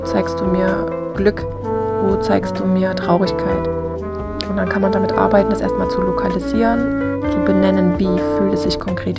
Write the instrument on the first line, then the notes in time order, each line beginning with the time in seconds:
bassoon
0.00 E3
1.62 A3
2.40 F#3
3.18 E3
4.00 G#3
4.80 A3
5.62 B3
6.38 C#4
7.20 D4
8.02 D3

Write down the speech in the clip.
zeigst du mir Glück? Wo zeigst du mir Traurigkeit? Und dann kann man damit arbeiten, das erstmal zu lokalisieren, zu benennen, wie fühlt es sich konkret